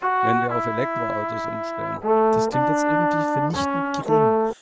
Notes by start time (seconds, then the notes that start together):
0.02 F#4
0.50 E4
2.03 A3
2.51 D4
3.54 C#4
4.05 A3